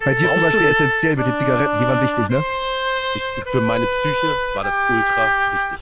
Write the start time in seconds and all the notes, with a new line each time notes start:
0.00 A4
1.16 D4
2.29 C5
3.45 B4
4.62 G4